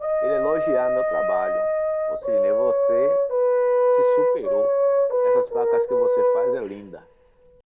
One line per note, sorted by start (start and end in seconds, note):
0.00 2.20 D#5
2.21 3.29 C#5
3.29 4.39 B4
4.43 5.10 C#5
5.10 5.46 B4
5.51 5.87 A#4
5.87 6.61 B4